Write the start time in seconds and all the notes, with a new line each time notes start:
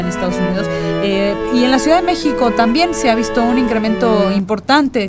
0.00 G#3 B3 B4 E5
0.28 F#3 A4 D5
0.54 E3 E4 G#4 C#5
0.81 D5
1.07 A3 A4 C#5
2.21 G#3 B4
2.75 A3 A4 C#5
3.30 G#3
3.83 F#3 F#4 D5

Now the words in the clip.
en Estados Unidos. Eh, y en la Ciudad de México también se ha visto un incremento importante de